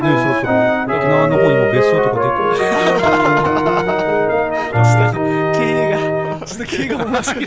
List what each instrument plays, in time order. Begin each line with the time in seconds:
0.00 trombone E4, tuba E4, horn B4, trumpet G#5
0.23 horn C#5
0.44 tuba C4, trombone D#4, horn D#5, trumpet F#5
0.87 tuba C#4, trombone G#4, horn C#5, trumpet E5
1.29 tuba G3, trombone A#4, trumpet D#5
1.73 tuba G#3, trombone G#4, horn C5
1.97 trombone F#4
2.12 tuba A#3, trombone F4, horn C#5, trumpet C#5
2.36 tuba G#3, horn A#4
2.58 tuba F#3, trombone F#4, trumpet D#5
2.79 tuba F3
2.98 tuba D#3, trombone F4, trumpet F5
3.21 tuba D3
3.44 tuba D#3, trumpet F#5
3.64 tuba F3
3.84 tuba F#3, trombone D#4
4.06 tuba G#3
4.29 tuba A#3, trumpet F5
4.51 trumpet D#5
4.72 tuba A#2, trombone D4, trumpet F5
4.92 horn G#4
5.12 tuba D#3, trombone D#4, horn G4, trumpet D#5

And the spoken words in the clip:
ね、うんそろそろ沖縄の方にも別荘とかできるのかな行きたいね。経営が、うんちょっと経営が面白い。